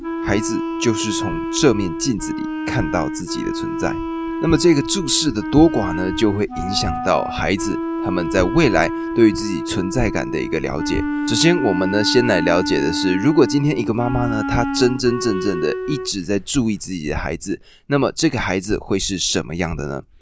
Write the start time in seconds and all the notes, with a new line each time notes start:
0.00 E4
2.15 D#4
3.24 E4
5.36 D#4
6.47 B3
7.53 E4
10.74 D4
13.94 C#4
15.02 F#4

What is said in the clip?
孩子就是从这面镜子里看到自己的存在。那么这个注视的多寡呢，就会影响到孩子。他们在未来对于自己存在感的一个了解。首先，我们呢先来了解的是，如果今天一个妈妈呢，她真真正正的一直在注意自己的孩子，那么这个孩子会是什么样的呢？